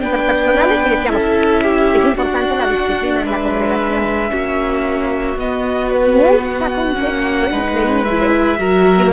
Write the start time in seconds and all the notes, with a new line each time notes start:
0.00 B3 D4 B4 G5
1.07 C#4 E4 A4 E5
1.63 G4
2.15 D4 F#4 F#5
3.23 G#3 B4 E5
4.28 A#3 C#4 F#4
5.35 B3 D#5
5.91 B4
6.44 F#5
6.95 A#3 C#4
7.51 G#3 D#4 B4
8.04 E4 E5
8.58 F#3 F#4 A#4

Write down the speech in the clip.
interpersonales y decíamos, es importante la disciplina en la congregación. Y él sacó un texto increíble y lo